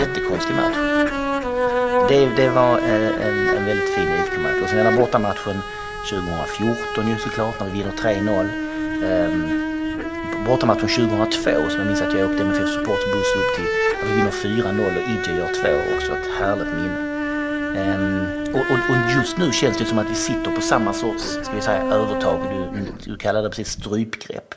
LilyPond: \new Staff \with { instrumentName = "cello" } { \time 4/4 \tempo 4 = 84 fis'8 e'8 d'8 cis'8 b4 e'4~ | e'8 fis'8 g'4 fis'4 gis'4~ | gis'2. dis'4~ | dis'2 e'2 |
d'2 b'4 a'8 g'8 | fis'2. d'4~ | d'2 f'4 e'4~ | e'4.~ e'16 d'16 c'2 | }